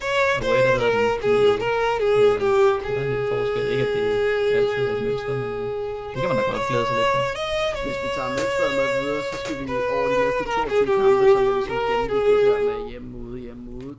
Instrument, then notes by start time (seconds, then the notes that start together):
violin
0.01 C#5
0.42 C5
0.78 A#4
1.21 G#4
1.60 A#4
1.99 G#4
2.40 G4
2.83 G#4
6.14 C5
6.54 C#5
7.35 D#5
7.74 C#5
9.67 B4
10.45 A#4
10.69 G#4
10.86 G4
11.68 A#4
12.08 G#4